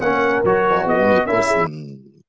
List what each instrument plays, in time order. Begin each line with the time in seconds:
0.00 tuba A#3, trombone C#4, horn A#4, trumpet F#5
0.43 tuba F#3, trombone F#4, trumpet C#5
0.85 tuba B3, horn B4, trumpet D#5
1.24 tuba C#4, trombone E4, horn A#4, trumpet E5
1.46 horn G#4